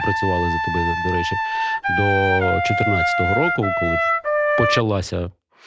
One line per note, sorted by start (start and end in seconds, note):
0.00 1.80 A5
1.82 2.40 G5
2.40 3.60 F5
3.62 4.22 E5
4.24 4.81 D5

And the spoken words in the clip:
працювали за тебе, до речі, до 2014 року, коли почалася